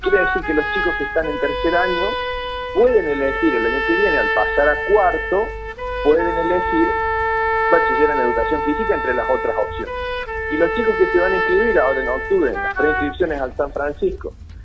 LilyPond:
\new Staff \with { instrumentName = "oboe" } { \time 4/4 \tempo 4 = 146 fis'4 gis'2 b'4~ | b'2. a'4~ | a'1~ | a'2 b'4 a'4~ |
a'1~ | a'1 | b'4 a'2.~ | a'2~ a'8 g'8 fis'4 | }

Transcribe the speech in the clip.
Quiere decir que los chicos que están en tercer año pueden elegir el año que viene, al pasar a cuarto, pueden elegir bachiller en educación física entre las otras opciones. Y los chicos que se van a inscribir ahora en octubre en las preinscripciones al San Francisco,